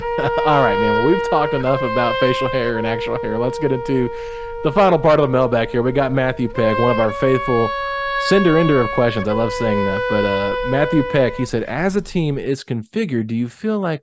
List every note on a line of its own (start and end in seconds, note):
0.00 1.64 A#4
1.65 2.73 C5
2.73 6.54 A#4
6.54 7.07 C5
7.07 9.25 C#5
9.29 11.47 B4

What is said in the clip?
All right, man. Well, we've talked enough about facial hair and actual hair. Let's get into the final part of the mailbag here. We got Matthew Peck, one of our faithful sender ender of questions. I love saying that. But uh Matthew Peck, he said, as a team is configured, do you feel like